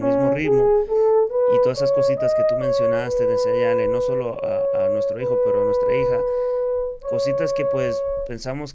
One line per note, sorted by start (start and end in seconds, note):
0.00 0.41 C#4
0.43 0.87 G#4
0.87 1.29 A4
1.29 1.73 B4
1.74 2.17 C#5
2.17 2.60 D#5
2.60 3.01 C#5
3.01 4.31 B4
4.33 5.18 C#5
5.18 7.01 B4
7.01 8.31 C#5